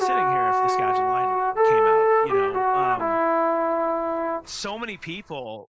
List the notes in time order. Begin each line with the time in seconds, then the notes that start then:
0.00 F#4
1.55 A4
2.29 G4
2.53 F#4
2.99 E4